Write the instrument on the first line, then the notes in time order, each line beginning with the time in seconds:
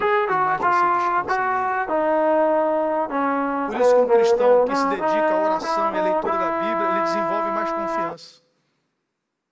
trombone
0.00 G#4
0.28 F#4
0.62 F4
1.28 F#4
1.88 D#4
3.09 C#4
3.77 B3
4.07 A#3
4.37 B3
4.67 C#4
4.99 D#4
5.62 E4
5.92 D#4
6.25 E4